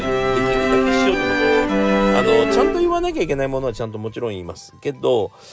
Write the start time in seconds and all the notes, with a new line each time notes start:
0.00 C3 C4 G4 E5
0.57 C4
0.85 F5
1.11 B3 D4 G5
1.38 A4
1.68 G3 B4 E5
2.22 A3 C#4 A4
2.48 G4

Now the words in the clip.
できるだけしようと思ってますね。あのちゃんと言わなきゃいけないものはちゃんともちろん言いますけど